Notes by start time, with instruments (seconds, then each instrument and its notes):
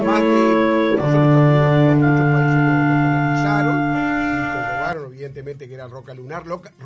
0.00 double bass A3, clarinet E4 C#5, saxophone A4
0.96 double bass D3, clarinet D4 D5
2.00 clarinet F5
3.94 double bass D4